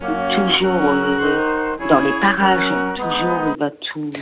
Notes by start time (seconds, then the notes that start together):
0.00 F#2 A#3 C#4 F#4
0.59 F#3 C#4 F#4 A#4
1.18 D#3 D#4 C5
1.77 C#3 E4 G#4 C#5
2.38 F#3 C#4 F#4 A#4
2.94 G#3 B3 D#4 B4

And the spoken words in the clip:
Toujours euh, dans les parages, toujours, il va tout.